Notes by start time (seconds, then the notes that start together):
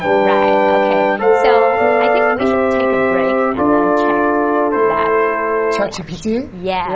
0.00 G3 D4 B4 G5
1.19 A3 A4 C5 F5
1.77 B3 D5
2.37 C4 G4 C5 E5
3.55 D4 F4 A4 D5
4.71 A3 E4 C5